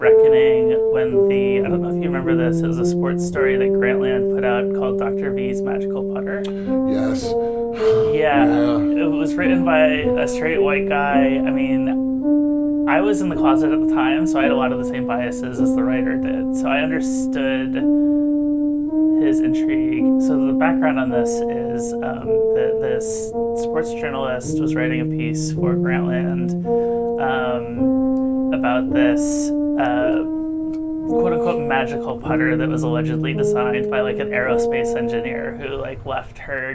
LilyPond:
\new Staff \with { instrumentName = "tuba" } { \time 4/4 \tempo 4 = 54 a4 g8 f8 e8 f8 g4~ | g2 c'8 ais8 a8 d'8~ | d'8 c'8 b8 g8 c'4 d'4 | dis'4 b4 c'2 |
d'4 dis'4 c'4 ais4 | a4 ais4 dis4 f4 | ais4 c'4 d'4 dis'4 | ais4 dis4 gis4 ais4 | }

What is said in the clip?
reckoning when the I don't know if you remember this. It was a sports story that Grantland put out called Dr. V's Magical Putter. Yes. Yeah, it was written by a straight white guy. I mean, I was in the closet at the time, so I had a lot of the same biases as the writer did. So I understood his intrigue. So the background on this is um, the this sports journalist was writing a piece for Grantland um, about this uh, quote unquote magical putter that was allegedly designed by like an aerospace engineer who like left her